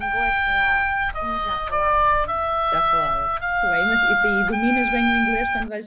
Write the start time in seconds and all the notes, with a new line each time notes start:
0.00 G5
1.14 D#5
1.70 D5
2.27 E5
3.40 F5
4.51 G5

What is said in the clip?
inglês que já, um já falava. Já falavas. Muito bem, mas isso aí, dominas bem o inglês quando vais